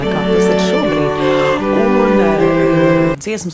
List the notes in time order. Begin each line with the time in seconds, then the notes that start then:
0.00 F#3 A3 A4 D5
0.80 D3 D4 F#4
1.19 C5
1.58 G3 G4 B4
2.36 E3 E4 C5